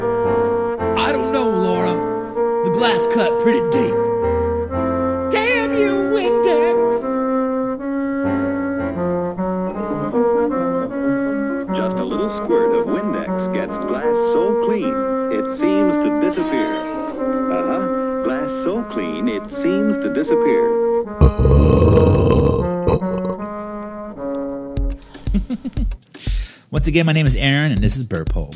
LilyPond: \new Staff \with { instrumentName = "bassoon" } { \time 4/4 \tempo 4 = 77 ais4 a2 ais4~ | ais2 c'4 cis'4 | ais4 c'4 cis'4. f8 | fis8 gis8 ais8 c'8 cis'4 fis8 gis8 |
ais8 gis8 fis8 gis8 ais4 c'4 | d'4 dis'4 c'2 | gis4 cis'4 ais4 gis4 | dis4 f8 fis8 gis4 cis4 | }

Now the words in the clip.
The glass cut pretty deep. Damn you, Windex! Just a little squirt of Windex gets glass so clean it seems to disappear. Uh huh. Glass so clean it seems to disappear. Once again, my name is Aaron, and this is Burpole.